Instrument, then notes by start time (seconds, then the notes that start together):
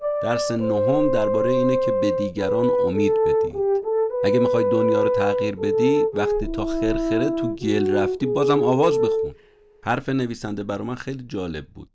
horn
0.00 D5
0.59 C5
2.36 B4
2.92 A4
3.53 G4
3.83 A4
4.10 B4
5.57 A4
6.13 G#4
6.43 E4
7.60 F#4
8.20 G#4
8.75 A4